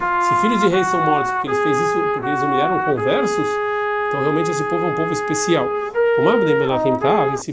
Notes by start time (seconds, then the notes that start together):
0.00 F4
0.72 F#4
1.47 G#4
2.22 F#4
2.96 G#4
5.94 A#4
6.70 D#4
7.00 G#4